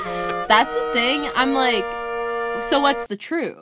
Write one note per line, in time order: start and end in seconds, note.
0.00 0.47 F3
0.00 0.43 G#4
0.00 0.48 D5
0.00 0.44 F5
0.44 1.34 D#3
0.44 3.06 A#4
0.44 1.35 D#5
0.44 1.31 F#5
1.34 3.06 A#3
1.34 3.06 D5
1.34 3.06 F5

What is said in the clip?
That's the thing. I'm like, so what's the truth?